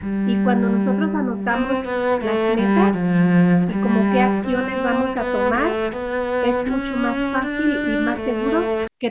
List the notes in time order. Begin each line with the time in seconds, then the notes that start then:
0.02 G3
1.49 C4
1.85 B3
2.21 A3
2.57 G3
2.93 F3
3.72 G3
4.44 C4
5.17 B3
5.55 A3
5.92 B3
6.68 C#4
7.42 D4
8.16 A3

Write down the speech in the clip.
Y cuando nosotros anotamos las metas y como qué acciones vamos a tomar, es mucho más fácil y más seguro que